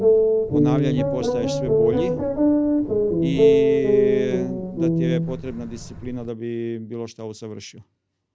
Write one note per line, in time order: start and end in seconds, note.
0.00 0.48 A3
0.50 0.96 D3
0.96 1.20 C#4
1.22 1.42 B3
1.42 1.66 C#4
1.67 1.91 A3
1.92 2.16 B3
2.18 2.36 C#4
2.36 2.83 D4
2.88 3.10 G#3
3.10 3.34 E3
3.36 3.83 A3
3.83 4.30 G#3
4.30 4.77 F#3
4.77 5.24 E3